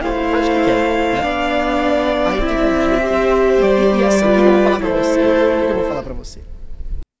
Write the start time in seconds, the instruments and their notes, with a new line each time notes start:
0.00 cello A3, viola E4, violin C5 F5
1.20 cello B3, viola D4, violin D5
2.38 cello C4, viola E4
2.45 violin E5
3.01 viola G4, violin C5
3.60 cello G3, violin D5
4.21 viola F4, violin B4
4.79 cello A3, viola E4, violin A4 C5